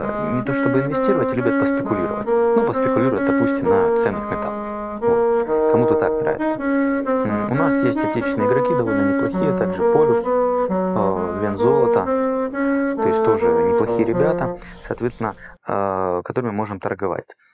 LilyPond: \new Staff \with { instrumentName = "bassoon" } { \time 4/4 \tempo 4 = 132 gis4 cis'4 c'4 cis'4 | gis4 ais4 c'4 cis'4 | ais4 gis2 ais4 | dis2 dis'8 cis'4 c'8 |
gis8 cis'4 dis'8 cis'8 b4 cis'8~ | cis'8 fis4 ais4 b4 fis8~ | fis8 gis4 ais4 c'4 cis'8~ | cis'8 a4 ais4 ais,8 f4 | }